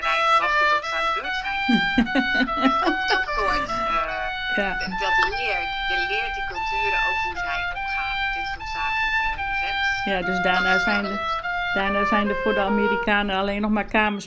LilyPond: \new Staff \with { instrumentName = "oboe" } { \time 4/4 \tempo 4 = 147 e''4 d''4 e''4 fis''8 g''8~ | g''4 fis''4 e''4 fis''4 | d''4 e''4 fis''2 | a''4 g''2. |
a''2 f''4 g''4~ | g''4 a''2 g''4~ | g''4 f''2 e''4 | f''4 d''4 c''4 ais'4 | }